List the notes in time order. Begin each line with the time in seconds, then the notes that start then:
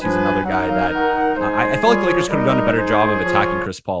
0.00 F3 D4 B4 G#5
0.43 F#3 D#4 F#5
0.49 A#4
0.67 F5
0.92 D#3 F#5
1.35 G#3 G#4 C5
1.82 G3 F4 C#5
2.05 F3
2.27 G3 D#4 A#4 D#5
2.74 G#3 G#4 C5
3.22 F3 F4 C#5